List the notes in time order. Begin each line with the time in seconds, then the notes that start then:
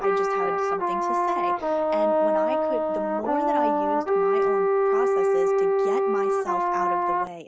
0.00 G4
0.79 F4
1.61 D#4
3.25 D4
4.05 G4
6.46 F4